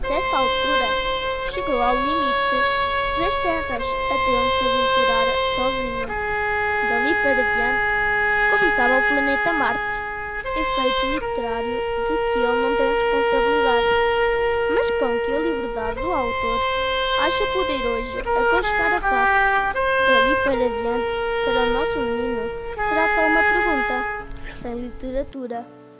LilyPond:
\new Staff \with { instrumentName = "oboe" } { \time 4/4 \tempo 4 = 79 c''2 cis''2~ | cis''4 c''2. | gis'1~ | gis'4.~ gis'16 c''4 ais'4~ ais'16~ |
ais'1~ | ais'4 c''2. | ais'8 gis'8 g'4 c''4 ais'4~ | ais'2 gis'2 | }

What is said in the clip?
certa altura, chegou ao limite das terras até onde se aventurara sozinho. Dali para diante, começava o planeta Marte, efeito literário de que ele não tem responsabilidade mas com que a liberdade do autor acha poder hoje aconchegar a frase. Dali para diante, para o nosso menino, será só uma pergunta, sem literatura.